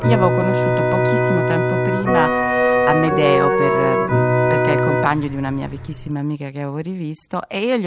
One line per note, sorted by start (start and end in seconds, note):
0.00 2.06 B2
0.00 2.03 D#4
0.00 2.07 F#4
0.00 2.05 B4
2.05 3.08 B3
2.05 3.58 F#4
2.05 3.09 B4
2.05 3.07 D#5
3.07 4.10 F#3
3.07 4.09 A#4
3.07 4.08 C#5
3.58 4.09 E4
4.08 5.11 B2
4.08 5.11 D#4
4.08 5.10 F#4
4.08 5.10 B4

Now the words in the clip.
Io avevo conosciuto pochissimo tempo prima Amedeo per, perché è il compagno di una mia vecchissima amica che avevo rivisto e io gli